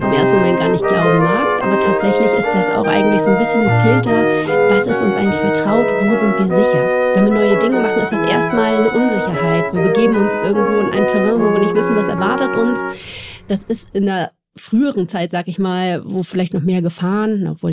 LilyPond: <<
  \new Staff \with { instrumentName = "trumpet" } { \time 4/4 \tempo 4 = 148 c''2 dis''4 d''4 | c''4 f''2 g''4 | f''2 dis''4 f''4 | fis''2 e''2 |
dis''2 e''4 fis''4 | gis''4 fis''2 e''4 | dis''8 cis''8 b'4 cis''4 dis''4 | cis''4 b'4 ais'2 | }
  \new Staff \with { instrumentName = "horn" } { \time 4/4 g'4. a'8 ais'8 c''8 ais'8 gis'8 | g'4 c''4 ais'2~ | ais'4. gis'8 fis'4 gis'4 | fis'4 ais'4 b'4 fis'4~ |
fis'2 b'4 a'4 | gis'4 cis''4 b'8 ais'8 gis'4 | ais'4 gis'4. fis'4. | gis'2 fis'2 | }
  \new Staff \with { instrumentName = "trombone" } { \time 4/4 dis'2 g'8 f'4. | dis'2 d'4 dis'4~ | dis'4 d'4 ais4 b4 | cis'4 dis'2 cis'4 |
b2~ b8 cis'8 dis'4 | e'2 dis'4 e'4 | ais4 dis'4 cis'4 b4 | gis4 cis'2. | }
  \new Staff \with { instrumentName = "tuba" } { \time 4/4 c4 c'4 g8 a8 ais8 b8 | c'8 ais8 gis4 ais4 dis4 | ais4 ais,4 dis4 gis4 | ais4 dis4 gis4 ais4 |
b2 gis4 fis4 | e4 a4 b4 cis'4 | g4 gis4 ais4 b4 | f2 fis2 | }
>>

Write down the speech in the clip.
es im ersten Moment gar nicht glauben mag. Aber tatsächlich ist das auch eigentlich so ein bisschen ein Filter. Was ist uns eigentlich vertraut? Wo sind wir sicher? Wenn wir neue Dinge machen, ist das erstmal eine Unsicherheit. Wir begeben uns irgendwo in ein Terrain, wo wir nicht wissen, was erwartet uns. Das ist in der früheren Zeit, sag ich mal, wo vielleicht noch mehr Gefahren, obwohl